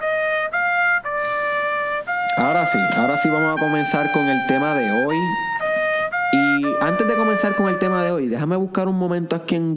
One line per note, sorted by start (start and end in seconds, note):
0.00 0.51 D#5
0.52 1.02 F5
1.03 2.05 D5
2.06 3.55 F5
3.55 5.08 G5
5.08 5.59 A#5
5.59 6.10 D#5
6.11 6.62 F5
6.63 8.15 D5